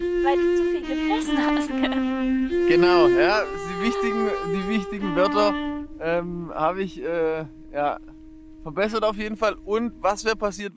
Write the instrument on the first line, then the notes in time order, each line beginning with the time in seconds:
viola
0.00 F4
0.83 D#4
1.26 D4
1.68 C4
2.50 F4
3.31 G4
5.01 D4
5.84 D#4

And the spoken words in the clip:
Weil du zu viel gefressen hast. gell? Genau, ja, die wichtigen, die wichtigen Wörter ähm, habe ich äh, ja, verbessert auf jeden Fall. Und was wäre passiert,